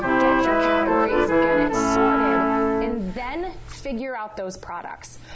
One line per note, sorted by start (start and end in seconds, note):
0.00 0.44 C3
0.00 1.10 E4
0.00 0.42 G4
0.00 0.44 C5
0.43 0.87 G#3
0.43 0.85 B4
0.43 0.85 E5
0.85 1.09 A3
0.85 1.07 A4
0.85 1.06 C5
1.07 1.28 D3
1.07 1.27 F4
1.07 1.27 B4
1.07 1.26 D5
1.26 1.70 E3
1.26 1.48 E4
1.26 1.69 G#4
1.26 1.68 B4
1.50 1.71 D4
1.68 2.13 A2
1.68 2.97 C#4
1.68 2.99 E4
1.68 2.95 A4
2.14 2.98 A3